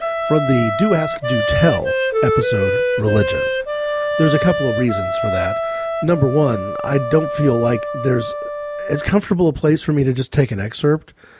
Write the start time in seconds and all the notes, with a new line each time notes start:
0.00 E5
1.21 D5
1.82 C5
2.12 A4
2.41 B4
3.03 C5
3.65 D5
4.87 E5
6.07 D5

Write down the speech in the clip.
from the Do Ask, Do Tell episode Religion. There's a couple of reasons for that. Number one, I don't feel like there's as comfortable a place for me to just take an excerpt